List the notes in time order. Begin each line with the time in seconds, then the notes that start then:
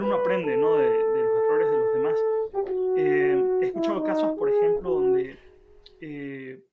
0.00 B4
0.43 A4
2.53 G4
2.66 F#4
3.74 E4
3.94 D#4
4.37 G#4
4.83 F#4